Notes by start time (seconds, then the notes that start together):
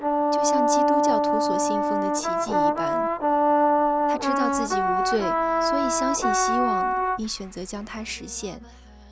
0.00 D4
2.23 E4
2.51 D4
2.75 E4
3.20 D4
4.21 C#4
4.69 F#4
5.20 E4
6.21 F#4